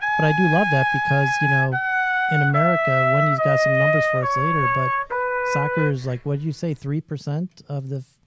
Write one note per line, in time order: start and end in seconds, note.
0.00 1.69 G#5
1.71 2.53 F#5
2.53 3.37 E5
3.37 4.22 D#5
4.22 5.06 C#5
5.10 5.95 B4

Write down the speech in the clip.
But I do love that because, you know, in America, Wendy's got some numbers for us later, but soccer is like what did you say, three percent of the